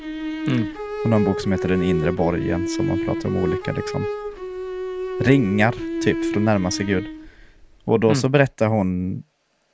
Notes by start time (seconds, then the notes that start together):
0.00 D#4
0.74 G#4
1.43 F#4
2.19 E4
3.24 F#4
3.61 G#4
4.36 F#4
5.78 E4
6.51 D#4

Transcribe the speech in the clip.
Mm. Har en bok som heter Den inre borgen som man pratar om olika liksom, ringar typ för att närma sig Gud. Och då Mm. så berättar hon,